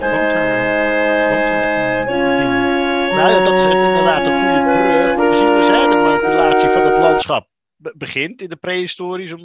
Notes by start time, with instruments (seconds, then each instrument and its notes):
0.00 bassoon G#3, horn D#4, clarinet C5, flute G#5
2.06 bassoon C#4, horn F4, clarinet C#5
3.09 bassoon F#3, horn F#4, flute A#5
4.14 bassoon C#4, horn F4, flute G#5
4.65 clarinet B4
5.15 bassoon D4, clarinet A#4, flute A#5
6.21 bassoon D#4, horn F#4, flute F#5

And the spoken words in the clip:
groter, uh, groter uh, dingen. Nou ja, dat is inderdaad een goede brug. Want we zien dus hè, de manipulatie van het landschap begint in de prehistorie, zullen